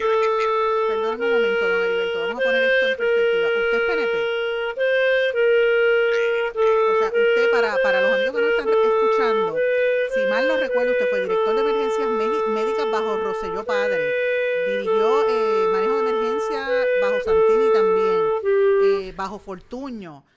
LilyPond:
\new Staff \with { instrumentName = "clarinet" } { \time 4/4 \tempo 4 = 101 a'2 ais'2 | c''4 ais'2. | c''4 ais'2 a'4 | ais'4 c''4 ais'8 a'4. |
b'4 c''4 b'4 a'4~ | a'2. b'4~ | b'4 a'2. | b'4 a'2 g'4 | }